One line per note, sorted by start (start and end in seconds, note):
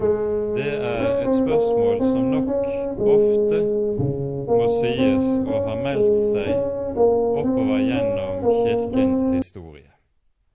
0.00 0.99 G#3
0.99 1.24 C#4
1.24 1.49 C4
1.49 1.99 A#3
1.99 2.47 C4
2.47 2.96 C#4
2.98 3.97 G#3
3.98 4.47 C#3
4.47 4.97 A#3
4.97 5.46 C4
5.46 5.93 C#4
5.93 6.43 G#3
6.45 6.95 C#4
6.96 7.43 A#3
7.43 7.92 C4
7.93 8.42 C#4
8.42 8.92 A#3
8.93 9.42 C4